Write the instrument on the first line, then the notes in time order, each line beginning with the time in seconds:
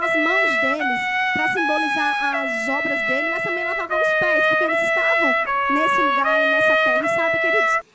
trumpet
0.01 E5
0.79 F#5
1.56 G#5
2.33 E5
3.89 D#5
4.67 E5
5.45 C#5
6.23 D#5
7.03 E5